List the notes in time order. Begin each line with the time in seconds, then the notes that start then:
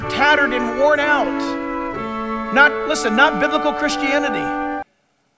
0.00 D4 F#4 A4 D5
0.96 C#4 E4 E5
1.45 B4
1.94 A3 A4 C#5
2.91 D4 D5 F#5
3.85 B3 D4 G5